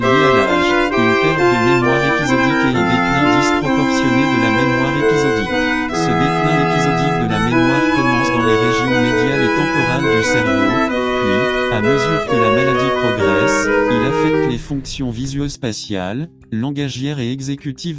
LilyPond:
<<
  \new Staff \with { instrumentName = "violin" } { \time 4/4 \tempo 4 = 132 e''4 f''4 g''4 a''4 | g''2 f''2 | g''2. fis''4~ | fis''4 e''2. |
fis''8 gis''2 fis''4.~ | fis''8 gis''4. fis''4 e''4 | dis''2 e''4 cis''4 | dis''4 cis''4 b'4 ais'4 | }
  \new Staff \with { instrumentName = "trumpet" } { \time 4/4 c''4. b'8 c''2 | d''4 c''8 ais'8 a'2 | c''1 | b'4 gis'2. |
a'8 b'4 cis''2 b'8~ | b'2 c''8 b'4 a'8 | b'2. cis''4~ | cis''8 b'8 ais'4. gis'4 g'8 | }
  \new Staff \with { instrumentName = "clarinet" } { \time 4/4 g'4 f'4 g'4 f'4~ | f'8 e'16 d'16 e'4 c'4 f'4 | e'1 | dis'4 b2.~ |
b8 e'2. dis'8~ | dis'8 e'2 dis'8 e'4 | fis'2 gis'4 fis'4~ | fis'4 dis'2. | }
  \new Staff \with { instrumentName = "tuba" } { \time 4/4 c'4 d'4 e'4 f'4 | ais4 c'4 f4 d'4 | c'2 b4 a4 | b4 e2.~ |
e8 e'8 dis'8 cis'8 b8 a4 b8 | a8 gis8 fis8 e8 a8 b8 c'4 | b2 gis4 ais4 | b4 g4 gis4 dis4 | }
>>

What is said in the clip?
liés à l'âge, une perte de mémoire épisodique et un déclin disproportionné de la mémoire épisodique. Ce déclin épisodique de la mémoire commence dans les régions médiales et temporales du cerveau, puis, à mesure que la maladie progresse, il affecte les fonctions visuospatiales, langagières et exécutives